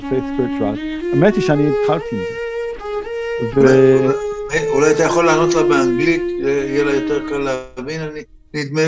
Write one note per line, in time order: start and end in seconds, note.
0.00 0.76 C#4
0.76 1.01 D#4
1.01 1.26 F4
1.27 1.53 F#4
1.53 2.00 G#4
2.00 2.76 A#4
2.79 3.04 G#4
3.04 3.52 A#4
3.52 4.53 G#4
4.56 5.06 A4
5.07 6.56 F4
6.56 7.57 D#4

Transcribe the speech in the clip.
faith spirituality. האמת היא שאני התחלתי עם זה. ו... אולי אתה יכול לענות לה באנגלית, יהיה לה יותר קל להבין, נדמה